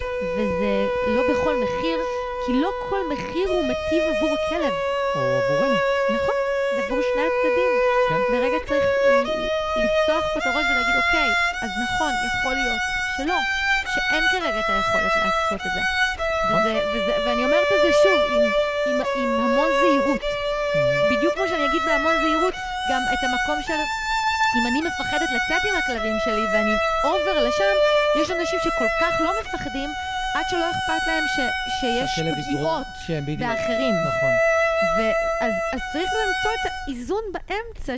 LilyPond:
\new Staff \with { instrumentName = "violin" } { \time 4/4 \tempo 4 = 52 b'2. dis''4 | cis''2 b'4. cis''8 | dis''4 f''4 fis''4. g''8 | fis''8 e''4 fis''8 e''8 d''4.~ |
d''8 cis''4 d''4 e''4 fis''8~ | fis''8 a''4 fis''4 e''4 d''8~ | d''8 e''4 fis''2~ fis''8~ | fis''4 e''2 fis''4 | }